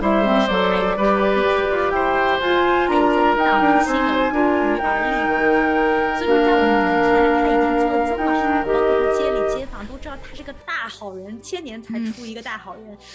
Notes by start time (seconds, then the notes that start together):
0.00 G3 E4 C5 E5
0.23 C4
0.46 F#3 A4 D5
0.96 G3 G4 B4
1.43 G4
1.70 F4
1.90 E4 C5 G5
2.40 F4 G#5
2.87 D4 A#4 A#5
3.36 D#4 G5
3.60 D4
3.85 C4 C5 G#5
4.31 D4 F4 A#4
4.78 D#4 G5
5.27 D#3
6.24 A#3 D4 F5
8.13 D#4 G5
8.39 D4
8.63 D#3 G4 D#5